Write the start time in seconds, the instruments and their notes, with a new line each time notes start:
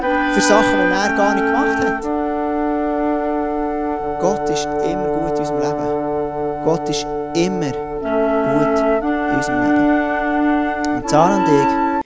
0.00 bassoon B3, clarinet D4, oboe B4, flute G5
1.00 bassoon A3, clarinet C#4, oboe A4
2.00 clarinet D4, bassoon D4, flute F#5
4.00 bassoon D3
8.01 bassoon A3, clarinet C#4, flute E5
9.00 bassoon D4, clarinet D4, flute F#5
11.02 bassoon C#4, clarinet E4, flute A5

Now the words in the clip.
für Sachen, die er gar nicht gemacht hat. Gott ist immer gut in unserem Leben. Gott ist immer gut in unserem Leben. Und Sarah und ich,